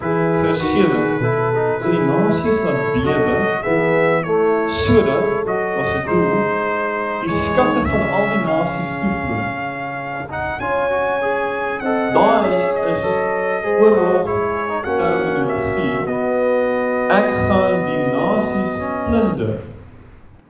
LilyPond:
<<
  \new Staff \with { instrumentName = "trumpet" } { \time 4/4 \tempo 4 = 99 b'1 | cis''4 dis''4 e''4 cis''4~ | cis''4 dis''4 c''2 | cis''4 e''4 f''2~ |
f''4 fis''8 gis''2 fis''8~ | fis''8 e''8 dis''2~ dis''8 cis''8~ | cis''8 fis''4 e''4 dis''4.~ | dis''1 | }
  \new Staff \with { instrumentName = "horn" } { \time 4/4 gis'4 fis'8 gis'8 a'4 gis'4 | a'2 gis'4 e'4 | a'2 gis'2~ | gis'1~ |
gis'4. cis''2 dis''8~ | dis''8 cis''2 c''4 gis'8~ | gis'8 fis'2.~ fis'8~ | fis'1 | }
  \new Staff \with { instrumentName = "trombone" } { \time 4/4 e'4 fis'4 e'8 dis'8 e'4~ | e'4 fis'4 b4 a4 | e'4 fis'4 dis'2 | gis4 cis'2.~ |
cis'4 dis'8 f'8 fis'8 gis'4 a'8 | gis'4. a'4 gis'8 fis'8 e'8~ | e'16 dis'16 cis'2 b4.~ | b2. cis'4 | }
  \new Staff \with { instrumentName = "tuba" } { \time 4/4 e4 dis4 b,4 e4 | a4 fis4 e4 a4~ | a8 gis8 fis4 gis2 | e8 dis8 cis2.~ |
cis4. cis'2 c'8~ | c'8 cis'4 fis4 gis4.~ | gis8 ais2 b4.~ | b1 | }
>>